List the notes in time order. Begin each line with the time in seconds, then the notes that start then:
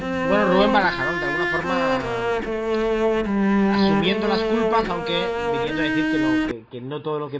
0.00 C4
0.81 F4
1.63 C4
2.00 A#3
2.45 A3
3.24 G3
4.04 A3
4.86 A#3
5.68 D#4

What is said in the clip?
Bueno, Rubén Baraja, ¿no? De alguna forma asumiendo las culpas, aunque viniendo a decir que no, que, que no todo lo que